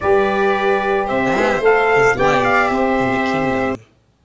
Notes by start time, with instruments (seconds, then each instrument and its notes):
0.00 tuba G3, saxophone G4, viola B4, trumpet D5
1.06 tuba C4, viola C5, trumpet E5
1.38 tuba B3
1.59 tuba A3, saxophone A4, trumpet F5
2.16 tuba B3, saxophone G4, viola D5, trumpet G5
2.44 trumpet F5
2.68 tuba C4, viola C5, trumpet E5